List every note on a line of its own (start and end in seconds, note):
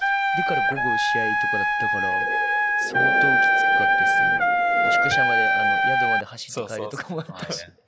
0.00 0.73 G5
0.75 2.93 G#5
2.93 4.39 G5
4.39 5.11 F5
5.11 6.21 G5